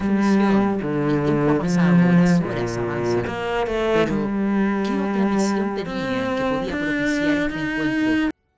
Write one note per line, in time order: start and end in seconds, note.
0.00 0.80 G3
0.82 1.61 D3
1.61 2.43 F3
2.43 3.24 A#2
3.27 3.67 A#3
3.67 4.07 A3
4.09 5.85 G3
5.85 6.66 C4
6.71 7.50 D4
7.50 8.31 D#4